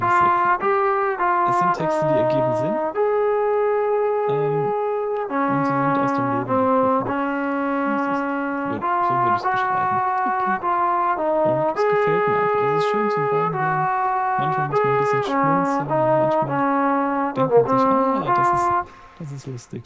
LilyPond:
\new Staff \with { instrumentName = "trombone" } { \time 4/4 \tempo 4 = 102 f'4 g'4 f'4 dis'4~ | dis'4 gis'2.~ | gis'4 cis'2 c'4 | cis'2. f'4 |
fis'2 f'4 dis'4 | gis'2. fis'4~ | fis'4 gis'4 cis'4 dis'4 | cis'4. c'16 ais16 c'4 f'4 | }